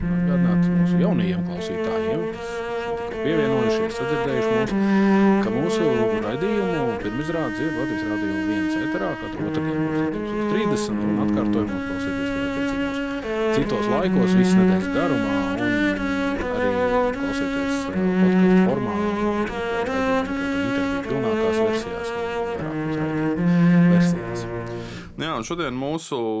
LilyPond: \new Staff \with { instrumentName = "cello" } { \time 4/4 \tempo 4 = 77 f2 a4 ais4 | a4 ais8 a8 g4 a4 | ais4 dis'2. | dis4 gis4 gis,4 cis'4~ |
cis'4 a8 gis8 fis4 cis'4 | d'8 cis'8 b4 cis'4 fis4 | gis4 ais8 c'8 cis'4 a4 | ais4 dis4 f4 ais,4 | }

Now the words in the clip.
Atgādināt mūsu jaunajiem klausītājiem, kas tikko pievienojušies, sadzirdējuši mūsu ka mūsu raidījumu pirmizrādes ir Latvijas Rādio 1 eterā katru otrdienu, 12.30 un atkārtojumos klausieties attiecīgi mūsu citos laikos, visas nedēļas garumā un arī klausieties podkāstu formā, iekļau, raidījumā iekļauto interviju pilnākās versijās un garākos raidījumu versijās. Jā, un šodien mūsu